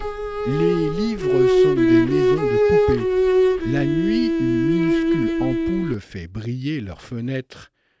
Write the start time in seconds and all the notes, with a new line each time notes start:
0.00 G#4
1.20 F#4
1.76 E4
2.08 F#4
2.37 G#4
2.98 F#4
3.59 E4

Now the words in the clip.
Les livres sont des maisons de poupées. La nuit, une minuscule ampoule fait briller leurs fenêtres